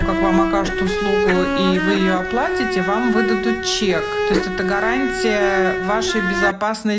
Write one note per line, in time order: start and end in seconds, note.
0.00 0.64 E4
0.67 0.86 F#4
0.86 1.30 G#4
1.32 1.75 C#4
1.75 1.96 D#4
1.97 2.16 E4
2.16 3.90 F#4
3.90 4.34 G#4
4.39 6.08 F#4
6.08 6.51 F4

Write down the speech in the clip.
как вам окажут услугу и вы ее оплатите, вам выдадут чек чек. То есть это гарантия вашей безопасной